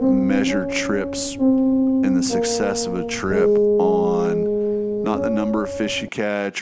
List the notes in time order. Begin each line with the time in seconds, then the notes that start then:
0.00 C4
0.46 C#4
1.39 C4
2.29 A#3
3.29 G#3
5.14 C#4